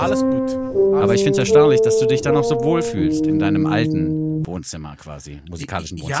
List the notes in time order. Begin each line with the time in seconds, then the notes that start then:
0.00 C4
0.73 G3
1.47 A3
2.26 A#3
2.96 D#3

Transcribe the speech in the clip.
Alles gut. Alles Aber ich finde es erstaunlich, dass du dich dann noch so wohlfühlst in deinem alten Wohnzimmer quasi, musikalischen Wohnzimmer.